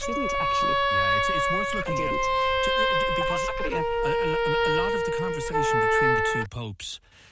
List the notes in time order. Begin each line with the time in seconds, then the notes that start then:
0.00 C#5
1.85 C5
3.70 A#4
5.52 A4